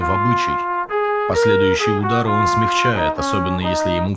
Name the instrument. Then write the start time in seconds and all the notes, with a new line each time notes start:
trombone
0.00 F4
0.89 G#4
1.33 A#4
1.79 G#4
2.03 F#4
2.27 F4
2.95 D#4
3.16 C#4
3.63 D#4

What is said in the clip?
в обычай. Последующие удары он смягчает, особенно если ему